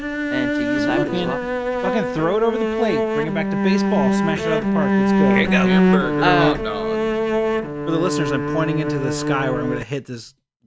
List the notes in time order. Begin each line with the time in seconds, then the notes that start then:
0.00 D4
1.06 B3
2.20 A3
3.27 G3
4.37 A3
4.62 G3
5.46 F#3
6.00 D3
6.56 A3
7.63 D3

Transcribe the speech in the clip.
And to you, Simon, as fucking, throw it over the plate, bring it back to baseball, smash it out of the park. Let's go. Here you go. Hamburger, Um, hot dog, For the listeners, I'm pointing into the sky where I'm going to hit this